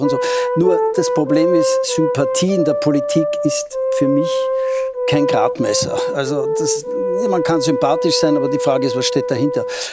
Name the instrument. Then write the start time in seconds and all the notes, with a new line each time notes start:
horn
0.01 B4
0.62 A4
0.93 B4
1.25 C5
1.87 B4
2.16 C5
2.47 D5
3.71 C5
4.93 B4
5.57 C5
5.86 B4
6.22 A4
6.82 B4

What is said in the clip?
und so. Nur das Problem ist, Sympathie in der Politik ist für mich kein Gradmesser. Also das, man kann sympathisch sein, aber die Frage ist, was steht dahinter.